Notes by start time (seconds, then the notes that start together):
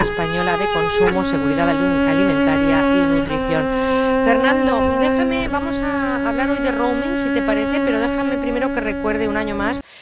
0.00 G#4
1.09 C#4
3.28 C4
5.46 C#4